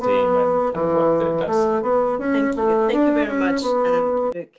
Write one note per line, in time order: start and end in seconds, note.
0.00 0.72 B3
0.73 1.46 E3
1.46 1.82 A3
1.82 2.18 B3
2.18 2.54 C#4
2.55 2.91 A3
2.91 3.26 D4
3.26 3.61 C#4
3.61 4.32 B3